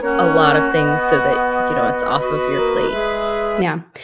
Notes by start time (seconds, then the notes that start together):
0.00 A#3 C#4 F#4 C#5
0.74 B3 D#5
2.19 F#4 B4
2.56 A#3
2.90 G#3 G#4 E5